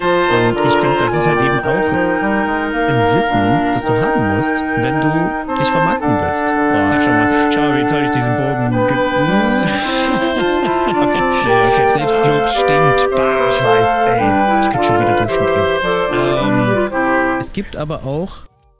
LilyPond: <<
  \new Staff \with { instrumentName = "flute" } { \time 4/4 \tempo 4 = 110 a''4 ais''4 gis''8 g''4.~ | g''4 f''2 g''4~ | g''2 a''4 fis''4~ | fis''1 |
g''2. a''4~ | a''4 g''4 f''2 | e''4 f''4 g''4 f''4 | e''4 d''2 c''4 | }
  \new Staff \with { instrumentName = "oboe" } { \time 4/4 c''4 ais'8 c''8 d''4 ais'4~ | ais'1~ | ais'2 c''4 a'4~ | a'1 |
b'2 c''2 | d''2 c''4 d''4 | c''2 b'4 a'8 b'8 | c''2 b'4 g'4 | }
  \new Staff \with { instrumentName = "clarinet" } { \time 4/4 f'2. dis'4~ | dis'2 d'4 dis'4~ | dis'2. d'4~ | d'1~ |
d'2 e'4 f'4~ | f'4 g'4 a'4 g'4~ | g'4 a'4 d'8 e'8 f'4 | g'4 a'8 f'8 d'8 g'16 f'16 e'4 | }
  \new Staff \with { instrumentName = "bassoon" } { \time 4/4 f8 dis8 d4 ais,4 dis8 f8 | g8 gis8 ais4 ais,4 dis4~ | dis4 dis'4 c'4 d'4 | d2. d'4 |
b4 g4 c'4 f'8 e'8 | d'8 c'8 ais4 a4 b4 | c'8 b8 a4 g4 d4 | e4 f8 d8 g4 c4 | }
>>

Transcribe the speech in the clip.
Und ich finde, das ist halt eben auch ein Wissen, das du haben musst, wenn du dich vermarkten willst. Oh, ja. schau mal, schau mal, wie toll ich diesen Bogen. okay, nee, nee, okay. Selbstlob Aber, stinkt. Bah. Ich weiß, ey, ich könnte schon wieder duschen gehen. Ähm, es gibt aber auch